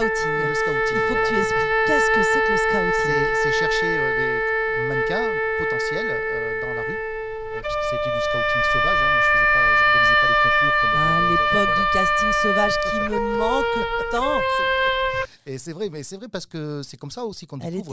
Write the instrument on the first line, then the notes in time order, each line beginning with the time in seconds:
oboe
0.00 A4
7.63 D5
13.11 A#4
14.21 C5